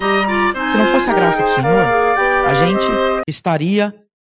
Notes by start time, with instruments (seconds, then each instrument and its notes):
0.00 bassoon G3, clarinet G4, oboe D#5, flute A#5
0.27 clarinet F4, oboe D5
0.53 bassoon C4, clarinet D#4, oboe C5, flute G#5
0.80 clarinet F4
1.04 bassoon D#4, clarinet G4, oboe A#4
1.11 flute G5
1.33 clarinet G#4, oboe C5
1.62 bassoon A#3, clarinet A#4, oboe D5, flute F5
1.89 clarinet G#4
2.15 bassoon B3, clarinet G4, flute G5
2.43 flute F5
2.68 bassoon C4, oboe C5, flute D#5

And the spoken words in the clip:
Se não fosse a graça do Senhor, a gente estaria